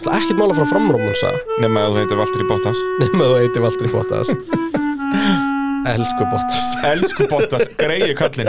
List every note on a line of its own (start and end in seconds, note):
0.00 0.47 E4
0.47 0.94 D4
0.94 1.43 B4
1.45 1.91 A4
1.91 4.45 F#4
4.46 4.70 E4
4.70 4.95 D4
4.95 5.91 C#4
5.94 6.91 B3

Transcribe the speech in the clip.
Það er ekkert mála frá framrúm Monsa Nefna að þú heitir Valtteri Bottas. Nema þú heitir Valtteri Bottas Elsku Bottas. Elsku Bottas, greiði kallinn.